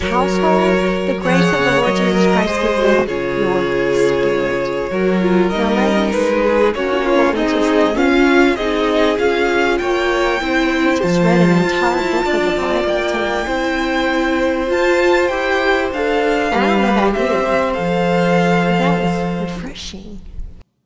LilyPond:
<<
  \new Staff \with { instrumentName = "violin" } { \time 4/4 \tempo 4 = 98 cis''2 fis''4 dis''4~ | dis''4 cis''2.~ | cis''4 dis''4 b'4 cis''4 | dis''4 f''4 dis''4 f''4 |
g''2 a''2~ | a''4 g''2. | a''4 g''4 f''2 | e''4 f''2. | }
  \new Staff \with { instrumentName = "violin" } { \time 4/4 ais'2 cis''4. ais'8 | c''4 gis'2. | ais'2~ ais'8 gis'8 fis'8 f'8 | dis'4 cis'4 gis'2 |
cis''4 c''2. | d''2 c''2~ | c''2. b'4 | c''1 | }
  \new Staff \with { instrumentName = "viola" } { \time 4/4 fis'2 gis'4 ais'4 | gis'8 fis'8 f'2. | fis'8 f'8 dis'2 cis'4 | gis'4 f'4 dis'4 f'4~ |
f'4 e'4 f'2~ | f'2 e'2 | f'4 g'4 a'4 g'4~ | g'4 a'2. | }
  \new Staff \with { instrumentName = "cello" } { \time 4/4 fis2 f8 cis8 fis4 | gis4 cis2. | fis4 g4 gis4 ais4 | c'4 cis'4 c'4 cis'4 |
ais4 c'4 f4 f'8 e'8 | d'8 c'8 ais4 c'2 | f'4 e'4 d'4 g4 | c'4 f2. | }
>>